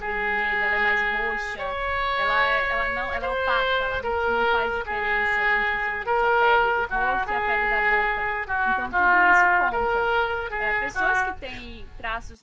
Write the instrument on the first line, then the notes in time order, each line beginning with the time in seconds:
oboe
0.00 G#4
1.58 C#5
3.21 C5
4.03 A#4
4.86 G#4
6.06 A#4
6.90 F#4
7.26 G#4
8.47 F#4
8.92 F4
9.71 A#4
10.50 G#4
10.94 F#4